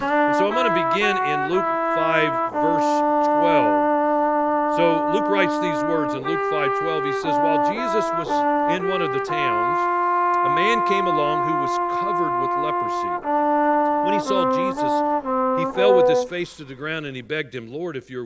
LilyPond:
\new Staff \with { instrumentName = "trombone" } { \time 4/4 \tempo 4 = 118 d'4 e'4 fis'4 e'4~ | e'4 d'2.~ | d'1~ | d'16 g'2 d'4 e'8.~ |
e'16 d'4 g'4 f'4.~ f'16~ | f'1~ | f'2 d'2 | c'4 d'4 c'4 b4 | }